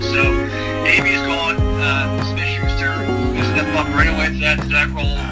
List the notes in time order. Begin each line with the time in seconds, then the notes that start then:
0.00 C#4 F4 G#4 C#5
0.47 C4 D#4 D#5
0.93 C#4 F5
1.41 G#3 C4 D#5
2.37 C#4 F5
3.33 C4 D#4 G#5
3.80 C#4 F5
4.05 D#4 F#5